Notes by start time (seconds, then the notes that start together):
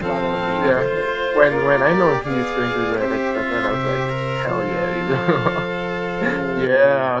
0.00 F3 C4 A4 F5
0.73 A3 F4 C5
1.48 A#3 A#4 D5
1.87 G4
2.22 G#4 D5 F5
2.28 B3
2.97 C4 G4 C5 E5
3.35 F4
3.71 C3 G4
4.09 A#4
4.46 F3 A4 F5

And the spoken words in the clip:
Planet of the Apes. Yeah, when when I know he is going to direct Batman, I was like, hell yeah gitu. Oh, yeah,